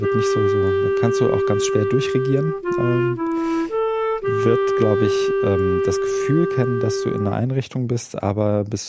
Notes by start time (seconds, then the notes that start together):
0.00 G4
2.62 F4
3.15 E4
3.68 A4
4.21 G4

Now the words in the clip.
wird nicht so, so, da kannst du auch ganz schwer durchregieren, ähm, wird, glaube ich, ähm, das Gefühl kennen, dass du in einer Einrichtung bist, aber bis